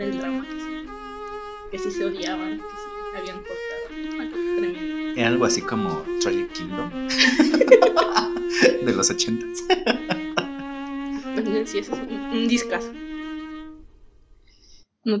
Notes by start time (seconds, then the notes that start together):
0.00 C4
0.42 D#4
0.86 G#4
1.73 F#4
1.93 F4
2.17 D#4
2.58 G#4
3.45 A#4
3.89 D#4
4.33 F4
4.74 D#4
5.16 F4
5.60 G4
6.05 F4
6.49 D#4
6.69 D4
6.90 C4
7.33 F4
9.93 D#4
10.37 C#4
11.22 C4
11.42 C#4
11.64 D#4
11.87 C4
12.08 C#4
12.53 A#3
12.93 D#4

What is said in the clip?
el drama que sí, que sí se odiaban, que sí habían cortado. Era una cosa tremenda. Era algo así como Tragic Kingdom. de los ochentas. Sí, ese es un, un discazo. No